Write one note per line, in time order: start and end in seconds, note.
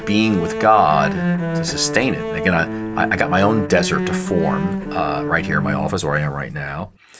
0.00 0.85 A3
0.89 1.15 G3
1.15 1.38 F3
1.38 1.67 E3
1.71 1.99 D3
2.01 2.58 A3
2.59 3.14 A2
3.14 3.69 D3
3.69 4.24 F#3
4.24 4.81 G3
4.84 5.37 D3
5.37 5.94 G2